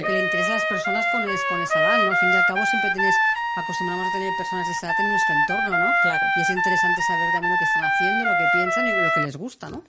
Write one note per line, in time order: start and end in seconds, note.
0.02 0.84 D#5
0.84 1.26 F5
1.26 1.68 C#5
1.69 2.10 D#5
2.10 2.52 F5
2.54 2.97 G5
2.97 3.35 A5
3.35 4.83 A#5
4.87 5.48 A5
5.48 5.69 G5
5.71 6.12 F5
6.12 6.55 G5
6.56 6.97 A5
6.97 7.40 A#5
7.42 7.81 A5
7.81 8.24 G5
8.24 8.66 F5
8.66 9.25 E5